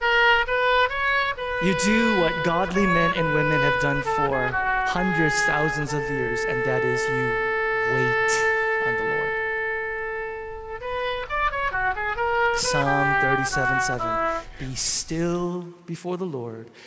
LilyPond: \new Staff \with { instrumentName = "oboe" } { \time 4/4 \tempo 4 = 133 ais'4 b'4 cis''4 b'4~ | b'2 cis''4 b'4~ | b'4 a'8 gis'8 fis'4 gis'4~ | gis'4 a'2.~ |
a'1~ | a'1 | b'4 d''8 cis''8 fis'8 gis'8 ais'4 | b'8 g'4. fis'4 e'4 | }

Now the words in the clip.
You do what godly men and women have done for hundreds, thousands of years, and that is you wait on the Lord. Psalm 37 7. Be still before the Lord,